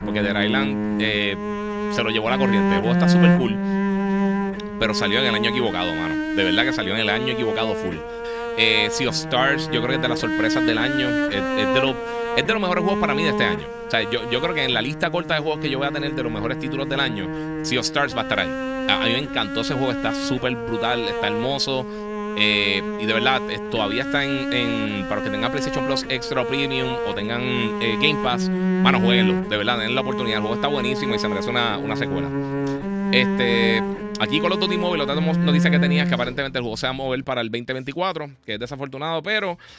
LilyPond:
\new Staff \with { instrumentName = "cello" } { \time 4/4 \tempo 4 = 53 gis,4 gis4 g8 f8 g4 | gis4 dis'4 a4 ais4 | dis4 dis'8 d'8 c'8 ais8 gis4 | ais4 dis2. |
c'4 cis'4 ais4 gis4~ | gis4 cis'4 c'4 ais4 | gis4 fis4 gis2 | cis4 g4 gis4 f4 | }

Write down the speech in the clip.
Porque Dead Island eh, se lo llevó a la corriente. El juego está súper cool. Pero salió en el año equivocado, mano. De verdad que salió en el año equivocado full. sea of Stars, yo creo que es de las sorpresas del año. Es, de, lo, es de los mejores juegos para mí de este año. O sea, yo, yo creo que en la lista corta de juegos que yo voy a tener de los mejores títulos del año, Sea of Stars va a estar ahí. A, mí me encantó ese juego, está súper brutal, está hermoso. Eh, y de verdad, eh, todavía está en, Para los que tengan PlayStation Plus Extra Premium o tengan eh, Game Pass, bueno, jueguenlo. De verdad, den la oportunidad. El juego está buenísimo y se merece una, una secuela. Este. Aquí con los Duty Mobile, nos dice que tenías que aparentemente el juego se va a mover para el 2024, que es desafortunado, pero